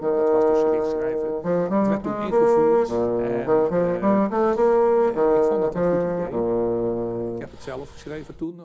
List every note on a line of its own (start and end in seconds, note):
0.00 1.43 D#3
1.43 1.69 F3
1.69 1.98 G3
2.03 2.30 G#3
2.30 2.87 A#3
2.87 3.44 A#2
3.45 3.70 D#3
3.70 3.98 F3
4.01 4.30 G3
4.30 4.55 A3
4.55 5.12 A#3
5.14 5.71 D#3
5.74 6.30 F3
6.30 7.44 A#2